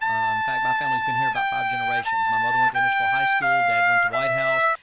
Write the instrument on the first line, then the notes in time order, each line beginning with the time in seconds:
trumpet
0.00 A5
1.34 G5
2.05 A5
2.74 G5
3.41 F5
4.12 E5